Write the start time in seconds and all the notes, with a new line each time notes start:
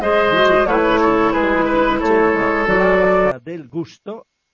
0.00 G#3 G#4 C5 D#5
0.33 F#4
0.65 A3 E4 B4 C#5
1.00 A4
1.32 G#3 G#4 B4
1.65 B4
1.99 A3 A4 C#5
2.33 G#3
2.65 F#3 F#4 D5